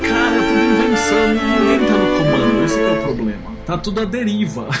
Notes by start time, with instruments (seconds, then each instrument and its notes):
0.00 cello C#4, viola E4, violin A4 G5
0.90 cello D4, viola D4, violin F5
1.34 cello A3, viola C#4, violin E5
1.57 violin G4
1.76 cello B3, viola D4, violin F#4 D5
2.25 cello G#3, viola B3, violin E4
2.68 viola A3, cello A3, violin C#5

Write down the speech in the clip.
cara, é tudo invenção, ninguém tá no comando, esse que é o problema. Tá tudo à deriva.